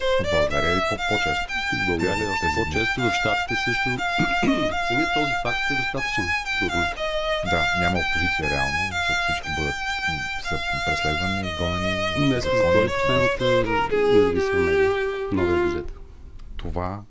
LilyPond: \new Staff \with { instrumentName = "violin" } { \time 4/4 \tempo 4 = 121 c''8 d''8 e''4 f''4 g''4 | a''4. g''8 f''4 g''4 | f''4 dis''8 f''4. g''4 | gis''4 g''8 f''8 dis''4 f''4 |
g''4 gis''4 f''4 g''4~ | g''4 f''2 dis''4~ | dis''4 c''4 cis''4 c''8 ais'8 | gis'4 g'2 f'4 | }